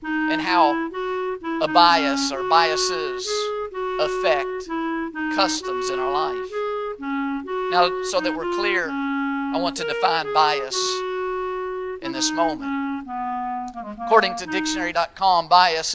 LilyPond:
\new Staff \with { instrumentName = "clarinet" } { \time 4/4 \tempo 4 = 129 dis'4 e'4 fis'4 e'8 dis'8 | cis'4 fis'2 gis'4 | fis'2 e'4 dis'4 | fis'2 gis'4 cis'4 |
fis'4. dis'8 f'4 cis'4~ | cis'4 ais'4 gis'4 fis'4~ | fis'4.~ fis'16 e'16 dis'4 cis'4 | b4. ais16 gis16 ais4 dis'4 | }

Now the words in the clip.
and how a bias or biases affect customs in our life. Now, so that we're clear, I want to define bias in this moment. According to dictionary.com, bias